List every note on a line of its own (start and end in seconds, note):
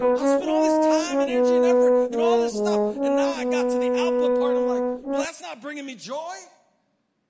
0.00 0.19 B3
0.19 0.40 C#4
0.43 1.06 D#4
1.07 1.26 C#4
1.26 2.10 B3
2.10 2.51 A#3
2.51 2.93 G#3
2.93 3.34 C#4
3.34 5.02 B3
5.03 5.24 C#4